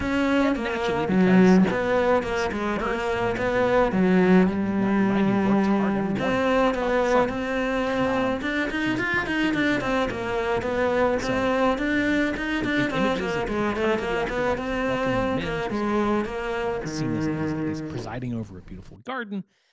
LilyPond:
\new Staff \with { instrumentName = "cello" } { \time 4/4 \tempo 4 = 107 cis'4 ais4 fis4 b4 | ais8 gis8 ais4 b4 fis4 | g2. c'4 | b4 c'2 d'8 dis'8 |
f'8 dis'8 d'8 c'8 ais4 b4 | c'4 d'4 dis'8 d'8 c'8 ais8 | gis8 a8 ais8 b8 c'4. ais8 | gis4 ais4 dis2 | }